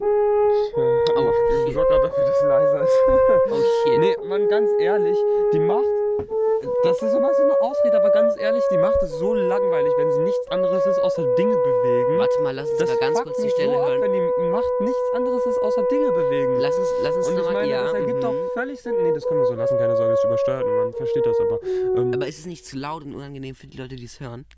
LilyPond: \new Staff \with { instrumentName = "horn" } { \time 4/4 \tempo 4 = 86 gis'4 ais'4. c''8 cis''4 | c''4 ais'4 gis'2~ | gis'4 a'8 b'8 cis''4 d''4 | cis''4 b'2 cis''4 |
b'2 ais'4 b'4~ | b'1~ | b'2. ais'8 b'8 | cis''4. b'8 ais'4 fis'4 | }